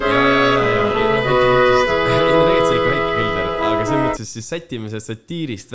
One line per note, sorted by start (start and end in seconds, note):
0.00 0.60 C#4
0.00 1.21 G#4
0.00 0.59 C#5
0.00 1.22 E5
0.59 0.91 G#3
0.59 4.15 B4
0.93 1.24 A3
1.22 1.87 B3
1.22 1.84 F#4
1.22 1.84 D#5
1.84 3.57 E3
1.84 4.16 G#4
1.84 4.17 E5
3.58 3.86 E4
3.86 4.16 D#4